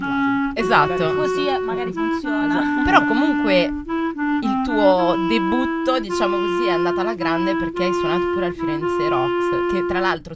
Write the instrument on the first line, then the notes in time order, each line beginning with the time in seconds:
clarinet
0.00 C#4
0.57 F#4
1.93 E4
2.21 D4
3.85 E4
4.14 D4
4.41 C4
4.66 D4
4.95 E4
6.07 F4
7.16 E4
7.72 F4
8.55 E4
8.79 F4